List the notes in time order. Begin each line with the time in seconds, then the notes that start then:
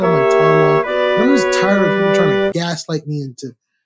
0.00 A#3 G4 C#5 E5
0.83 B3 F#4 B4 D5
1.29 C#5
1.67 G3 G4 D5